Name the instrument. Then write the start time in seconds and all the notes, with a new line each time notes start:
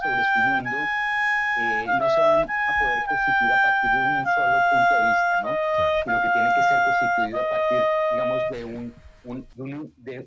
clarinet
0.00 G5
0.64 G#5
1.85 F5
1.99 E5
2.47 G#5
3.06 G5
4.25 F5
5.43 D#5
6.06 F5
7.32 D#5